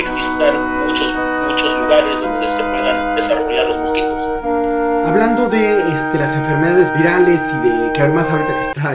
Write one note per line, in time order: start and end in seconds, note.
0.00 1.12 B2
0.00 4.40 D#4
0.00 2.21 F#4
0.00 1.09 B4
1.13 2.22 B3
1.13 2.21 D#5
2.21 3.30 G#3
2.21 3.30 B4
2.21 3.30 F5
3.30 4.39 D#3
3.30 8.21 A#4
3.30 4.41 F#5
4.40 5.50 A#3
4.40 5.48 D4
4.40 5.48 F5
5.48 8.73 D#4
5.48 7.67 D#4
5.48 8.73 G5
7.67 8.73 D#3
8.22 8.73 C5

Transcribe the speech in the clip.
existan muchos muchos lugares donde se puedan desarrollar los mosquitos Hablando de este, las enfermedades virales y de que además ahorita que está